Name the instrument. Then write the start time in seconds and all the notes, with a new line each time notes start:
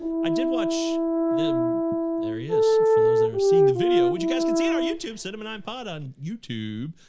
horn
0.00 E4
2.48 A4
3.33 G4
3.74 F4
4.15 E4